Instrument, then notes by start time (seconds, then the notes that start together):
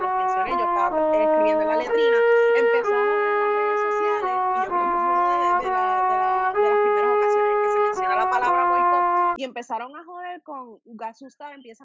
trombone
0.00 F#4
0.49 F4
0.91 D#4
1.88 A#4
2.83 G#4
4.21 F#4
4.69 F4
5.63 F#4
6.54 G#4
7.95 F#4
8.45 F4